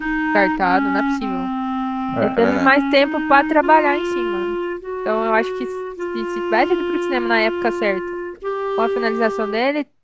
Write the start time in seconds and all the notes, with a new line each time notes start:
0.00 D#4
0.59 C#4
1.19 C4
2.40 C#4
2.99 D#4
3.60 F4
4.79 F#4
5.96 F4
8.42 G4